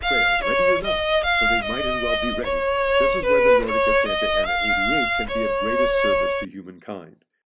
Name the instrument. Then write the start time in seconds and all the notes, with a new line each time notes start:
violin
0.02 F5
0.41 C#5
0.83 D#5
1.23 F5
1.61 D#5
2.44 C#5
3.22 B4
3.68 C#5
4.05 D#5
4.45 F5
5.28 C#5